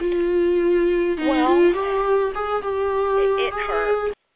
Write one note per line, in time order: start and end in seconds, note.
0.00 1.17 F4
1.17 1.46 D#4
1.46 1.73 F4
1.73 2.32 G4
2.34 2.62 G#4
2.62 3.51 G4
3.51 4.10 G#4